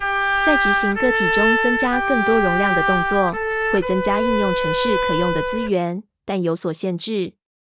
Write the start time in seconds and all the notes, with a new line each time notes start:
0.00 G4
0.94 A4
1.90 G4
3.32 A4
3.81 B4